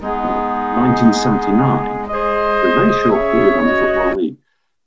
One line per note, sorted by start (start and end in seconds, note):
0.00 3.11 G#3
0.00 2.09 B3
0.00 2.07 D#4
0.00 2.06 G#4
2.06 3.64 G#4
2.06 3.12 C5
2.06 3.09 D#5
3.09 4.15 C#3
3.09 4.15 C#5
3.09 3.61 E5
3.62 4.15 F#4
3.62 4.14 D#5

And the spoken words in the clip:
uh, 1979, a very short period on the Football League,